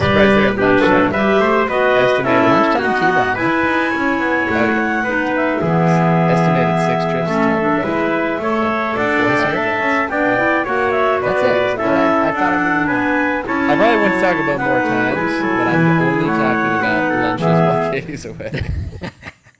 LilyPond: <<
  \new Staff \with { instrumentName = "clarinet" } { \time 4/4 \tempo 4 = 107 d''4 b'4 e''4 dis''4 | e''4 fis''4 gis''2 | fis''4. e''2~ e''8~ | e''1 |
fis''8 g''8 a''4 g''4 fis''8 e''8 | d''4 e''4 fis''4 gis''4 | a''2 fis''4 gis''4~ | gis''4 fis''2 e''4 | }
  \new Staff \with { instrumentName = "trumpet" } { \time 4/4 b'4 g'8 a'8 b'8 c''8 b'4 | a'4 fis'4 b'4 cis''4~ | cis''4 b'4 gis'2~ | gis'4 a'4 b'4 cis''4 |
d''4 e''4 d''4 cis''4 | b'4 a'2 b'4 | cis''2 b'4. a'8 | b'8 gis'8 cis''4 b'8 a'8 gis'4 | }
  \new Staff \with { instrumentName = "clarinet" } { \time 4/4 g'4 d'4 g'4 fis'4 | e'4 b4 e'2~ | e'4 dis'4 b2~ | b4 cis'8 d'8 e'4 a'4~ |
a'2 d'8 e'8 fis'4~ | fis'4 e'4 d'2 | e'2 dis'4 e'4~ | e'2 dis'4 b4 | }
  \new Staff \with { instrumentName = "double bass" } { \time 4/4 g4. fis8 g8 a8 b4 | cis'4 dis'4 e'8 dis'8 cis'8 b8 | a4 b4 e2~ | e4 a4 gis4 a4 |
d'4. cis'8 b4 ais4 | b4 cis'4 d'4 b4 | cis'4 fis4 b8 a8 gis8 fis8 | e4 a4 b4 e4 | }
>>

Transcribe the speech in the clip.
surprise there. Lunchtime. Yeah. Estimated. Lunchtime T-Bell, huh? Oh yeah, big time. Estimated six trips to Taco Bell, and and four This Papa year? John's. Yeah. While That's Katie it. was away. I, I thought it would be more. I probably went to Taco Bell more times, but I'm only talking about lunches while Katie's away.